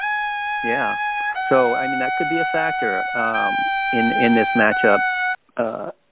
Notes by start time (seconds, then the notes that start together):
0.00 G#5
1.34 F#5
3.33 G5
4.70 F#5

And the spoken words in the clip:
Yeah. So I mean that could be a factor um, in in this matchup. Uh,